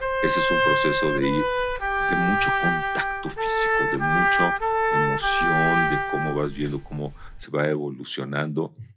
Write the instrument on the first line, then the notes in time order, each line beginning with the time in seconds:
oboe
0.00 C5
1.21 B4
1.79 G4
3.36 A4
3.99 G4
4.60 A4
5.21 G4